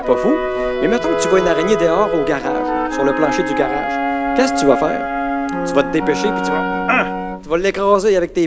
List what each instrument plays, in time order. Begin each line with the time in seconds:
0.00 bassoon B3, clarinet F#4, oboe B4, flute D#5
0.53 bassoon B2
0.75 flute E5
0.98 bassoon E3, clarinet G#4
2.38 bassoon B3, clarinet D#4, flute F#5
2.66 oboe A4
2.89 bassoon C4, oboe G#4, flute G#5
3.60 flute F#5
3.81 bassoon C#4, clarinet C#4, flute F5
5.48 bassoon F3, flute G#5
5.97 bassoon F#3, oboe A#4, flute F#5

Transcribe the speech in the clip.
pas fou. Mais mettons que tu vois une araignée dehors au garage, sur le plancher du garage. Qu'est-ce que tu vas faire? Tu vas te dépêcher, puis tu vas, ah, tu vas l'écraser avec tes